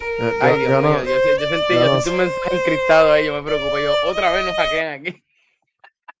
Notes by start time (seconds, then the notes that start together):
0.00 A#4
1.04 C5
1.38 D5
2.04 C5
3.47 D5
4.13 D#5